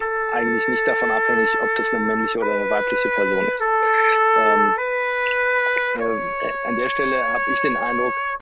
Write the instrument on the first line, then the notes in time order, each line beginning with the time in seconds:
trumpet
0.00 A4
2.40 B4
3.60 A4
4.77 B4
5.99 C#5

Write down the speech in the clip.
eigentlich nicht davon abhängig, ob das eine männliche oder eine weibliche Person ist. Ähm, äh, an der Stelle habe ich den Eindruck,